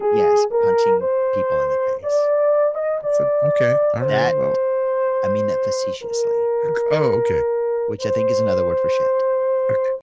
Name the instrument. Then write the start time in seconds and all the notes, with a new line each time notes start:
horn
0.00 G#4
0.50 A#4
1.00 C5
2.03 D5
2.75 D#5
3.03 D5
4.00 C5
6.00 A#4
7.98 C5